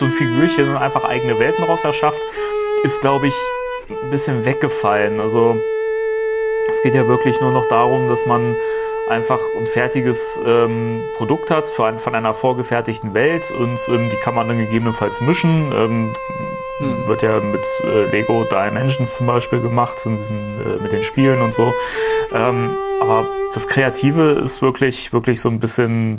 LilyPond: \new Staff \with { instrumentName = "violin" } { \time 4/4 \tempo 4 = 78 e'4 a'2 gis'4 | b'4 a'2.~ | a'1~ | a'1~ |
a'4~ a'16 c''2 ais'8.~ | ais'16 c''2.~ c''8.~ | c''2. a'8 c''8 | b'8 a'8 g'2. | }